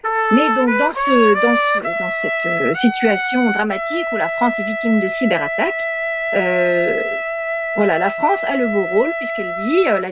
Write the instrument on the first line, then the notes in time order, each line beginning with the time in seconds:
trumpet
0.03 A4
0.66 B4
0.95 C#5
1.34 D5
1.83 E5
2.74 F#5
3.68 E5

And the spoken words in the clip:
Mais donc, dans, ce, dans, ce, dans cette euh, situation dramatique où la France est victime de cyberattaques, euh, voilà, la France a le beau rôle puisqu'elle dit, euh, la